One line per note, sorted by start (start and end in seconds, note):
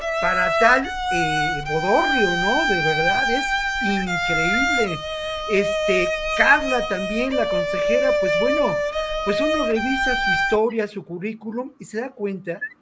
0.00 0.81 E5
0.83 1.64 F#5
1.64 4.06 G5
4.06 4.86 F5
4.86 7.29 D#5
7.31 8.92 D5
8.92 9.73 D#5
9.75 10.56 G5